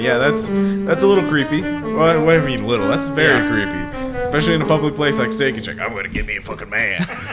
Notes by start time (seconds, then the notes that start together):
0.00 A#3
0.21 A3
0.45 G3
0.92 C4
1.14 D4
1.37 D#4
1.61 D4
1.83 A3
2.07 A#3
2.30 C4
2.76 C#4
3.23 D4
3.92 C4
4.12 B3
4.37 A3
4.63 G#3
5.05 A3